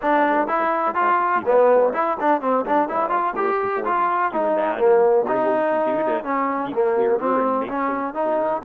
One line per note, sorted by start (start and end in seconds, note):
0.02 0.47 D4
0.47 0.94 E4
0.94 1.42 F4
1.45 1.93 B3
1.93 2.17 E4
2.20 2.41 D4
2.41 2.65 C4
2.65 2.88 D4
2.88 3.09 E4
3.09 3.33 F4
3.36 3.84 G4
3.84 4.32 F4
4.32 4.77 D#4
4.77 5.25 A#3
5.27 6.23 D#4
6.23 6.71 C#4
6.72 7.19 A#3
7.19 7.67 C4
7.67 8.14 C#4
8.14 8.62 D#4